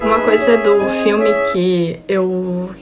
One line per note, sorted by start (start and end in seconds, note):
0.00 0.17 E4
0.00 1.58 G#4
0.00 0.38 B4
0.00 0.78 E5
0.17 0.37 D#4
0.38 0.79 C#4
0.38 0.78 C#5
0.78 1.17 C4
0.78 1.16 D#5
0.78 1.18 G#5
1.16 1.57 C#4
1.16 1.56 C#5
1.16 1.59 E5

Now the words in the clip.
Uma coisa do filme que eu.